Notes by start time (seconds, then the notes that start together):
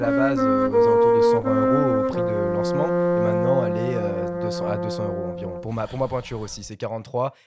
0.00 C#4
0.35 C4
0.71 A#3
1.42 C4
2.12 F3